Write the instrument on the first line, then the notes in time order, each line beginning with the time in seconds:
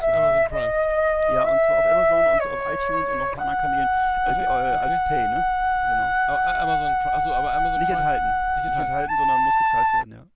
flute
0.00 E5
0.50 D#5
1.45 E5
2.39 C#5
3.37 F#5
9.07 A5